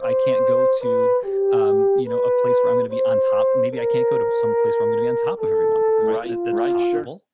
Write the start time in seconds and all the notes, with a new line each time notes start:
0.00 C5
0.81 B4
1.23 G4
2.05 B4
2.89 C5
3.72 A#4
5.37 A4
6.23 F4